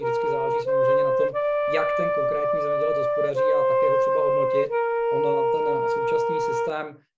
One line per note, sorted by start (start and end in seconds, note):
0.00 0.64 A#4
0.64 1.31 C5
1.31 3.33 D5
3.33 4.68 C5
4.68 6.70 A#4